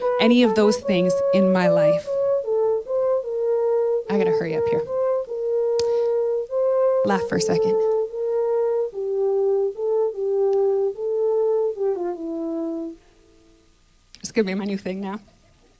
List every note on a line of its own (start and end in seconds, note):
0.00 0.40 B4
0.42 0.61 A4
0.61 0.81 B4
0.82 1.62 C#5
1.62 2.02 D5
2.04 2.44 C#5
2.44 2.84 A4
2.86 3.23 C5
3.23 4.04 A#4
4.05 4.45 A4
4.45 4.86 A#4
4.86 5.26 C5
5.27 6.49 A#4
6.49 7.09 C5
7.09 7.29 A#4
7.30 8.09 A4
8.09 8.90 A#4
8.92 9.74 G4
9.75 10.13 A4
10.13 10.94 G4
10.95 11.76 A4
11.76 11.95 G4
11.95 12.15 F4
12.15 12.96 E4